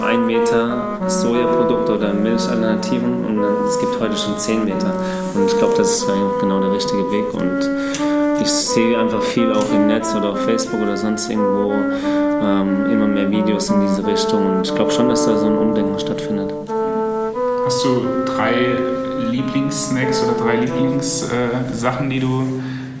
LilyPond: \new Staff \with { instrumentName = "bassoon" } { \time 4/4 \tempo 4 = 90 b8 ais8 gis8 fis8 e4 fis4~ | fis4 b4 gis4 fis4 | ais4 b2 cis'4 | d'4 b4 c'8 d'8 e'8 c'8 |
f'4 b8 cis'8 d'4 cis'4 | fis8 g8 a4 d2~ | d4 a4 b4 c'4~ | c'4 gis4 a4 e4 | }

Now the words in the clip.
ein Meter Sojaprodukt oder Milchalternativen und es gibt heute schon zehn Meter. Und ich glaube, das ist genau der richtige Weg und ich sehe einfach viel auch im Netz oder auf Facebook oder sonst irgendwo ähm, immer mehr Videos in diese Richtung und ich glaube schon, dass da so ein Umdenken stattfindet. Hast du drei Lieblingssnacks oder drei Lieblingssachen, äh, die du.